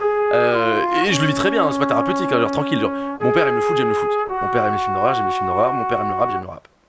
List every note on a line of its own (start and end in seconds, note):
0.00 0.53 G#4
0.53 1.07 F4
1.08 3.20 C#4
3.20 4.27 G#4
4.29 6.43 F#4